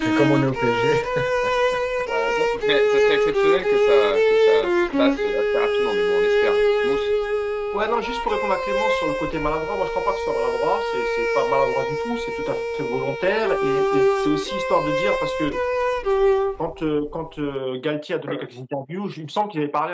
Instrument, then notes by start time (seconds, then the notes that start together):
violin
0.00 D#4
0.54 A#4
1.03 B4
2.06 A#4
2.60 G#4
3.33 G4
3.63 G#4
4.13 A4
4.63 F4
4.92 C#4
5.16 G#4
8.01 A#4
8.28 C5
9.32 A#4
13.42 G4
14.47 C5
15.51 B4
16.03 G4